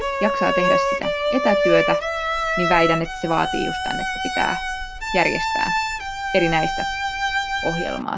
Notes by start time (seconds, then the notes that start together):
0.00 C#5
1.02 D5
2.00 E5
3.04 F#5
5.00 A5
5.99 G5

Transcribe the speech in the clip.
jaksaa tehdä sitä etätyötä, niin väitän, että se vaatii just tämän, että pitää järjestää erinäistä ohjelmaa